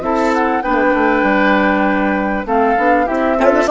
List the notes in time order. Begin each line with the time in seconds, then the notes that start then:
0.00 C4 E4 A4 E5
0.33 F#5
0.61 B3 D4 B4 G5
0.93 A3
1.22 G3
2.45 A3 C4 A4 F5
2.77 B3 D4
3.05 C4 E4 G4 E5
3.38 F4 A4